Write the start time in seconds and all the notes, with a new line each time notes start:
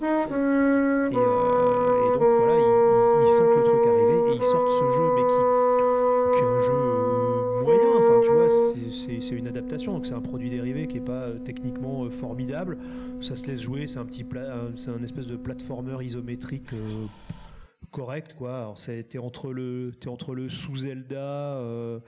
0.00 D#4
0.29 C#4
1.13 B3
2.18 A#3
4.37 B3
7.65 A#3
8.73 B3